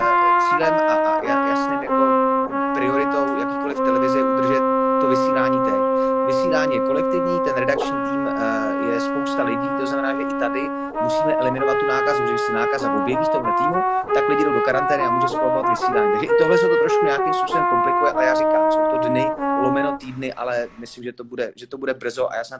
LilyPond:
\new Staff \with { instrumentName = "trombone" } { \time 4/4 \tempo 4 = 96 f'4 dis'4 cis'4 c'4 | cis'2 c'2~ | c'1~ | c'8 cis'2.~ cis'8~ |
cis'4. dis'4 gis'4.~ | gis'8 cis'8 dis'8 f'8 fis'8 gis'4 fis'8 | f'8 dis'8 f'16 fis'16 gis'8 ais'4 gis'8 fis'8 | f'4 dis'2 cis'4 | }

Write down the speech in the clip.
cílem a, a ja- jasným jako prioritou jakýkoliv televize je udržet to vysílání teď. Vysílání je kolektivní, ten redakční tým uh, je spousta lidí, to znamená, že i tady musíme eliminovat tu nákazu, protože když se nákaza objeví v tomhle týmu, tak lidi jdou do karantény a může skolabovat vysílání. Takže i tohle se to trošku nějakým způsobem komplikuje, ale já říkám, jsou to dny, lomeno týdny, ale myslím, že to bude, že to bude brzo a já se na